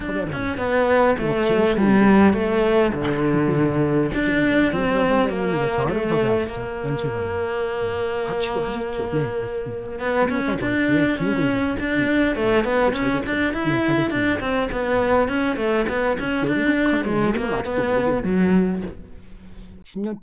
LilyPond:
\new Staff \with { instrumentName = "cello" } { \time 4/4 \tempo 4 = 102 d'8 cis'8 b4 a4 g4 | a4 d2 d'4 | c'4 ais4 a4 ais4~ | ais1~ |
ais4 b8 cis'8 d'4 cis'4 | d'4 a8 b8 cis'8 d'8 e'4 | d'8 c'8 b4 cis'8 a8 b8 cis'8 | d'4 gis8 ais8 b4 fis4 | }